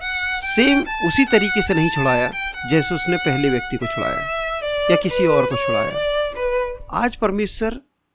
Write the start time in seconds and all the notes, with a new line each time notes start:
0.00 F#5
0.41 G5
0.85 A5
1.27 F#5
1.68 A5
2.32 G5
2.53 F#5
3.81 E5
4.61 D5
5.09 B4
5.50 C#5
5.90 D5
6.35 B4